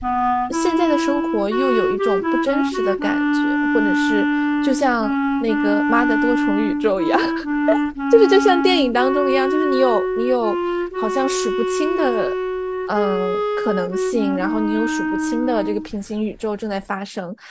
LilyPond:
\new Staff \with { instrumentName = "clarinet" } { \time 4/4 \tempo 4 = 121 b4 e'2 fis'4 | g'8 e'8 cis'8 fis'8 d'2~ | d'2 cis'4 d'4~ | d'2 e'4 d'4 |
cis'2 fis'2~ | fis'4 f'4 fis'2~ | fis'2 gis'2 | fis'8 cis'8 dis'2. | }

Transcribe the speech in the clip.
现在的生活又有一种不真实的感觉，或者是就像那个妈的多重宇宙一样，就是就像电影当中一样，就是你有你有好像数不清的。嗯，可能性，然后你有数不清的这个平行宇宙正在发生，